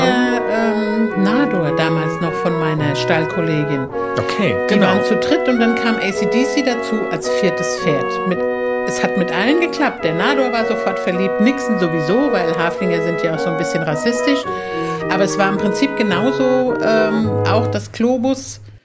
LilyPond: <<
  \new Staff \with { instrumentName = "trumpet" } { \time 4/4 \tempo 4 = 108 b'2. cis''4~ | cis''4 b'2 cis''4 | dis''4. e''8 fis''4 e''4~ | e''4 dis''4 cis''4 dis''4~ |
dis''4. e''16 fis''16 e''2 | dis''2. e''4 | fis''4 dis''4 cis''4 dis''8 cis''8 | b'2 ais'4 gis'4 | }
  \new Staff \with { instrumentName = "horn" } { \time 4/4 fis'4 gis'8 ais'8 b'2 | ais'4 fis'4 gis'4 fis'4~ | fis'2. gis'4 | fis'1~ |
fis'2 b'4 cis''4 | b'1 | cis''4 b'4 ais'2~ | ais'8 gis'4. g'4 dis'4 | }
  \new Staff \with { instrumentName = "trombone" } { \time 4/4 dis'2 fis'4 gis'4 | fis'8 e'8 dis'4 e'4 cis'4 | b2 cis'4 b4 | cis'4 b4 fis4 b4~ |
b4 cis'4 gis'4 fis'4~ | fis'2. gis'4 | cis'4 dis'8 e'8 fis'4 g'4 | dis'4 e'8 cis'8 ais8 b16 cis'16 b4 | }
  \new Staff \with { instrumentName = "tuba" } { \time 4/4 b8 ais8 gis4 dis4 e4 | fis4 b,4 gis4 ais4 | b2 ais4 gis4 | ais4 b4 ais4 b4~ |
b4 ais4 gis4 ais4 | b2 ais4 gis4 | ais4 b4 fis8 e8 dis4 | gis4 cis4 dis4 gis,4 | }
>>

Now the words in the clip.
Der ähm, Nador damals noch von meiner Stallkollegin. Okay, genau. Die waren zu dritt und dann kam ACDC dazu als viertes Pferd. Mit, es hat mit allen geklappt. Der Nador war sofort verliebt, Nixon sowieso, weil Haflinger sind ja auch so ein bisschen rassistisch. Aber es war im Prinzip genauso ähm, auch das Globus